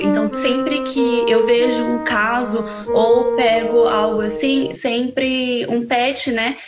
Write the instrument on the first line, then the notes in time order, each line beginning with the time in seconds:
bassoon
0.00 D4
0.30 C4
0.95 A#3
1.58 D#4
2.22 G#3
2.85 A#3
3.49 D#3